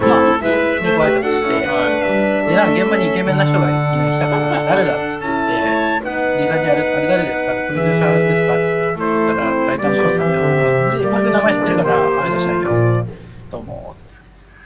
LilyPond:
<<
  \new Staff \with { instrumentName = "trumpet" } { \time 4/4 \tempo 4 = 147 a'4 e''2 fis''4~ | fis''4 e''2. | fis''1~ | fis''8. a''2 fis''4~ fis''16~ |
fis''2. e''4~ | e''2 c''2 | d''4 e''2 d''4~ | d''4 c''2 d''4 | }
  \new Staff \with { instrumentName = "clarinet" } { \time 4/4 e'4 b'4 c''8 b'8 a'4 | b'2 a'2~ | a'1~ | a'4.~ a'16 cis''4 b'4~ b'16~ |
b'1~ | b'2 a'4 e'4 | g'1 | d'4 g'4 f'2 | }
  \new Staff \with { instrumentName = "horn" } { \time 4/4 c'4 e'4 a'8 g'8 fis'8 e'8 | d'2. cis'4 | d'1~ | d'8. e'2 dis'4~ dis'16~ |
dis'2. gis'4~ | gis'2 e'4 c'4 | b4 c'2 ais8 a8 | ais2 a4 f4 | }
  \new Staff \with { instrumentName = "double bass" } { \time 4/4 a4 gis4 a4 d'8 cis'8 | b8 a8 g4 a2 | d2.~ d8. d'16~ | d'8. cis'4 a4 b4~ b16~ |
b2. e4~ | e2 a2 | g8 f8 e8 d8 c4 g4~ | g8 f8 dis4 f4 ais,4 | }
>>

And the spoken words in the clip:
そうまあ、そう。そう、で、ご挨拶して、はい。で、なんか現場にイケメンな人がいきなり来たから、誰だっつって言って、じいさんにあれ、あれ誰ですか？って、プロデューサーですか？っつって言ったら、ライターの翔さんって言ったから、で、僕名前知ってるから、挨拶しなきゃっつって、どうも、つって。